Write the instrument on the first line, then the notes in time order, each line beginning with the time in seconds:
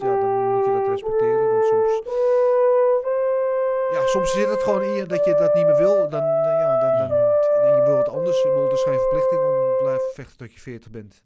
horn
0.00 G4
1.02 A4
2.06 B4
3.03 C5
5.09 D5
6.12 E5
7.10 D5
8.13 C5